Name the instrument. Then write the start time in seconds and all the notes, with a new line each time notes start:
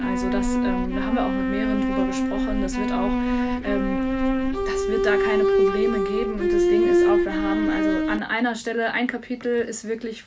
viola
0.00 B3
0.90 C4
2.71 B3
3.64 C4
4.53 G4
6.38 F4
7.28 D#4